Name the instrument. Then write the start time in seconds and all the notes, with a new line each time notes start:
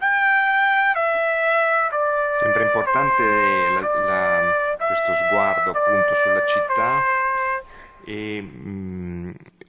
trumpet
0.00 G5
0.95 E5
1.91 D5
2.86 C5
3.82 D5
4.80 E5
5.74 D5
6.68 C5